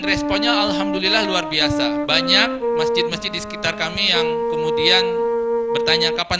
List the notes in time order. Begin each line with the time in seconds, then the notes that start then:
0.00 D4
1.02 D#4
1.58 D4
2.07 C4
2.59 A#3
3.10 G#3
4.12 A#3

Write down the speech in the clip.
responnya Alhamdulillah luar biasa. Banyak masjid-masjid di sekitar kami yang kemudian bertanya kapan